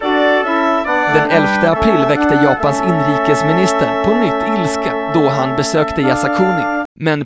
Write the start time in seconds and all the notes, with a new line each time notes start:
0.00 D4 F#4 A4 D5
0.41 C#4 E4 E5
0.83 B3 D4 D5 F#5
1.06 A3
1.28 G3 B4 G5
1.70 A3 C#4 A4 E5
2.13 D4 F#5
2.57 A3 C#4 E5
6.00 D4 F5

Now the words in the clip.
Den 11 april väckte Japans inrikesminister på nytt ilska då han besökte Yasakuni. Men